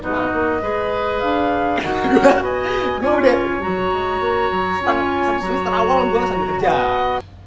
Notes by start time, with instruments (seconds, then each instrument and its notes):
0.00 bassoon B3, clarinet D#4, oboe F#4, flute D#5
0.33 bassoon A#3
0.61 bassoon G#3, clarinet G#4, oboe B4
1.20 bassoon D4, flute F5
1.82 bassoon D#4, clarinet F#4, oboe A#4, flute F#5
2.10 bassoon C#4
2.40 bassoon B3, oboe D#5, flute G#5
3.00 bassoon C#4, clarinet F4, oboe C#5
3.60 bassoon F#3, clarinet F#4, flute A#5
3.92 bassoon G#3
4.20 bassoon A#3
4.51 bassoon F#3
4.79 bassoon C#4, clarinet F4, flute G#5
5.40 bassoon F#3, clarinet F#4, flute A#5
6.60 bassoon B3, oboe D#5, flute F#5